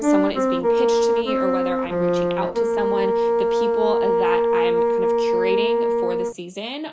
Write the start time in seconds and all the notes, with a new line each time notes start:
0.00 D4
0.34 C4
0.62 A#3
1.24 C4
1.89 F3
2.53 A#3